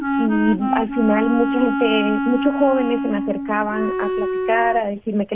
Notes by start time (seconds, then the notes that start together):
0.00 C#4
0.27 D#4
0.56 C4
0.88 C#4
3.70 F#4